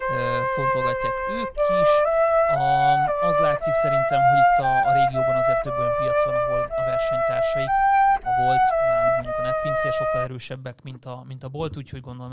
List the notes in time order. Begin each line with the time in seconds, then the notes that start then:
0.00 C5
1.56 D5
2.04 E5
2.55 F#5
3.07 D5
3.60 E5
4.10 F5
4.62 G5
4.84 F5
5.13 E5
5.65 D5
6.69 E5
7.66 G5
8.23 F#5
8.70 E5
9.24 D#5